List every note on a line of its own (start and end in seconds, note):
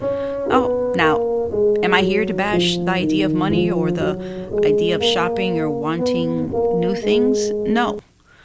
0.00 0.50 C#4
0.51 1.00 B3
1.00 1.50 A#3
1.51 1.99 G#3
1.99 2.49 F#3
2.51 2.99 F3
2.99 3.49 D#3
3.50 4.00 F3
4.00 4.50 F#3
4.51 5.00 G#3
5.00 5.99 A#3
5.99 6.49 B3
6.53 7.01 A#3
7.01 7.99 G#3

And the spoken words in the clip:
Oh, now, am I here to bash the idea of money or the idea of shopping or wanting new things? No.